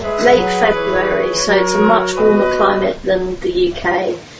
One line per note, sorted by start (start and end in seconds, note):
0.00 0.35 G#3
0.00 1.43 G#4
0.00 1.47 B4
0.00 0.34 E5
0.34 0.71 F#3
0.34 0.70 F#5
0.73 1.45 E3
0.73 2.16 C#5
1.43 2.19 F#3
1.43 2.87 F#4
1.43 2.14 A#4
2.14 2.91 B2
2.14 2.87 B4
2.14 2.88 D#5